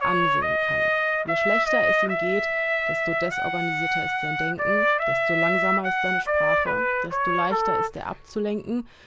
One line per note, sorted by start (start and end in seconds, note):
0.00 0.41 C#5
0.41 1.24 D#5
1.27 1.66 E5
1.66 2.07 D#5
2.08 3.30 E5
3.30 4.55 F#5
4.58 4.98 D5
4.98 5.82 E5
5.83 6.25 F#5
6.26 6.65 D5
6.65 7.07 B4
7.10 7.50 C#5
7.50 7.92 A4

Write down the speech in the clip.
ansehen kann. Je schlechter es ihm geht, desto desorganisierter ist sein Denken, desto langsamer ist seine Sprache, desto leichter ist er abzulenken